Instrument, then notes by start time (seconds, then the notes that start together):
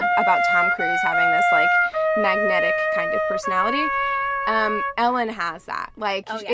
trumpet
0.00 F5
0.78 F#5
1.13 F5
1.93 D#5
3.43 C#5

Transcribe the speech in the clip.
ab- about tom cruise having this like magnetic kind of personality um ellen has that like Oh, yeah.